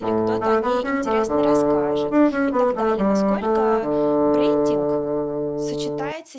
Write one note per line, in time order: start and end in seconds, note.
0.01 0.40 A2
0.40 0.61 A3
0.61 0.83 B3
0.83 1.04 C#4
1.04 1.25 A3
1.27 2.10 D3
2.10 2.31 D4
2.31 2.51 C#4
2.51 2.72 B3
2.75 2.96 A3
2.97 3.39 G3
3.40 3.80 A3
3.80 6.12 D3